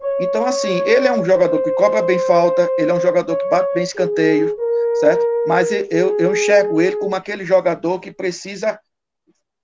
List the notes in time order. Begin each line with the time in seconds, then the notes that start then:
0.00 C#5
1.32 C5
3.25 C#5
3.94 G#4
4.58 A#4
5.88 G#4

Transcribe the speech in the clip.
Então, assim, ele é um jogador que cobra bem falta, ele é um jogador que bate bem escanteio, certo? Mas eu, eu enxergo ele como aquele jogador que precisa